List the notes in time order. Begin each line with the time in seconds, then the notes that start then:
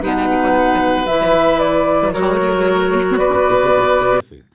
0.00 B2 D#4 B4 F#5
1.06 E3 E4 E5
1.59 D5
2.12 F#3 F#4 A#4 C#5
3.17 B3 B4 D5